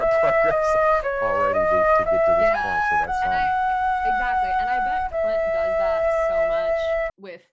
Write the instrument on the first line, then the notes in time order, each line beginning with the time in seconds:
flute
0.00 E5
0.50 D#5
1.03 C#5
1.53 D#5
2.05 E5
2.54 G#5
3.06 F#5
5.11 E5